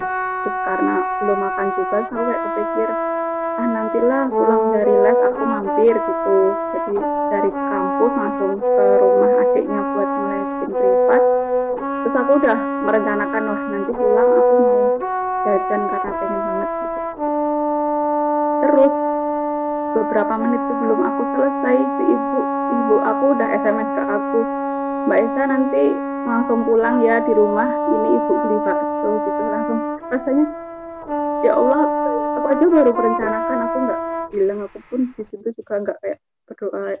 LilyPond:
\new Staff \with { instrumentName = "trombone" } { \time 4/4 \tempo 4 = 56 fis'2 e'2 | a8 b8 cis'16 d'16 e'4 d'8 cis'4 | b4 cis'4 b4 cis'4~ | cis'4 b4 fis'4 e'4 |
d'2. cis'4~ | cis'1~ | cis'4 d'2. | e'4 d'4. e'16 f'16 e'4 | }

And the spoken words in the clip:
Terus karena belum makan juga so aku kayak kepikir ah nantilah pulang dari les aku mampir gitu. Jadi dari kampus langsung ke rumah adiknya buat ngelesin privat. Terus aku udah merencanakan wah nanti pulang aku mau jajan karena pengen banget gitu. Terus beberapa menit sebelum aku selesai si ibu ibu aku udah SMS ke aku Mbak Esa nanti langsung pulang ya di rumah ini ibu beli bakso gitu. Langsung rasanya ya Allah aku aja baru merencanakan aku nggak bilang aku pun di situ juga nggak kayak berdoa